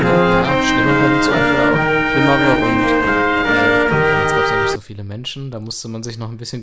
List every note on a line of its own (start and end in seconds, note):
0.00 0.43 F3
0.00 0.45 C4
0.00 0.46 G#4
0.00 0.43 F5
0.43 0.85 C4
0.43 1.30 D#4
0.43 1.31 C5
0.43 0.86 G5
0.85 1.28 G#3
0.85 1.74 F5
1.30 1.74 A#3
1.30 1.73 D4
1.30 2.60 A#4
1.73 2.17 D#3
1.73 3.45 D#4
1.73 3.03 G5
2.17 2.38 D#4
2.38 2.60 D4
2.60 2.81 C4
2.60 3.44 C5
2.81 3.03 A#3
3.04 3.48 G#3
3.04 3.90 F5
3.44 3.91 A#3
3.44 3.88 D4
3.44 4.73 A#4
3.89 4.76 D#3
3.89 4.75 G4
3.89 4.76 D#5